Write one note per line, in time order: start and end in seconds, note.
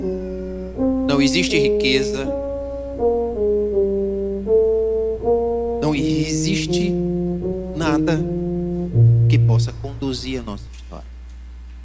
0.00 0.74 F#3
0.77 1.48 C4
1.48 2.23 G#3
2.24 2.98 C#4
2.98 3.34 A#3
3.34 3.71 G#3
3.71 4.45 G3
4.46 5.20 A3
5.23 5.95 A#3
5.95 6.67 D#3
6.67 7.41 F3
7.42 7.79 F#3
7.82 8.16 D#3
8.16 8.91 F3
8.93 9.67 A#2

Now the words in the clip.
não existe riqueza, Não existe nada que possa conduzir a nossa história.